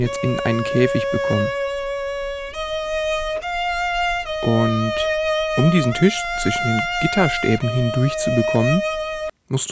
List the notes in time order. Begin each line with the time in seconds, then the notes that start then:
0.04 C#5
2.54 D#5
3.41 F5
4.25 D#5
5.91 F5
7.61 D#5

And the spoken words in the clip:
jetzt in einen Käfig bekommen. Und um diesen Tisch zwischen den Gitterstäben hindurch zu bekommen, musst